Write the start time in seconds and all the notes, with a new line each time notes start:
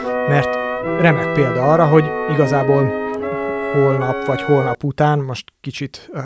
0.00 B3 F#4 B4 D#5
0.82 E3 G4 E5
1.60 B3 F#4 D#5
2.01 A4
2.39 C4 D#4 G#4
3.19 C#4 E5
4.00 F#5
4.38 A#4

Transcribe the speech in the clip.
mert remek példa arra, hogy igazából holnap vagy holnap után, most kicsit